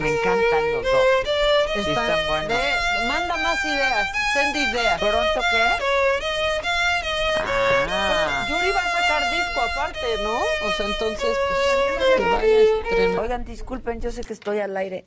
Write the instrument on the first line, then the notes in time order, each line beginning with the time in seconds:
violin
0.00 A#4
0.82 C5
1.25 D5
1.66 D#5
2.48 F5
3.33 G5
4.13 G#5
4.53 G5
4.76 F5
4.98 D#5
5.39 F5
5.79 C#5
6.20 D#5
6.63 F5
7.02 D#5
7.46 C#5
7.88 D#5
8.27 F5
9.93 D#5
11.18 C#5
11.99 C5
12.18 A#4
12.40 A4
12.84 A#4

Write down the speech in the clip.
Me encantan los dos. sí, Están están buenos. de- manda más ideas, send ideas. ¿Pronto qué? Ah. Porque Yuri va a sacar disco aparte, ¿no? O sea, entonces, pues, que vaya a estrenar. Oigan, disculpen, yo sé que estoy al aire.